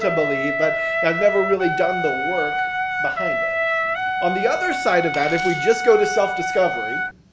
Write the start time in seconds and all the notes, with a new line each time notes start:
0.00 E5
1.59 F#5
3.16 E5
3.95 F#5